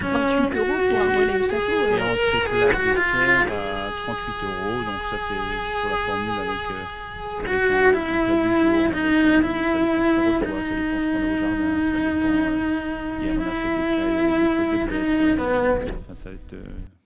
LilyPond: \new Staff \with { instrumentName = "cello" } { \time 4/4 \tempo 4 = 121 cis'4 fis'2 gis'4 | ais'4 gis'8 fis'8 f'4 gis'4~ | gis'1~ | gis'2. fis'4 |
e'2 dis'4 e'4~ | e'4 dis'2.~ | dis'2. e'4~ | e'2 dis'4 b4 | }